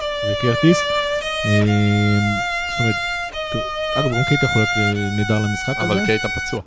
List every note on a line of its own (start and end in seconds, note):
0.00 1.21 D5
1.21 1.62 D#5
1.66 3.31 F5
3.33 4.12 D#5
4.12 4.94 F5
4.95 6.59 F#5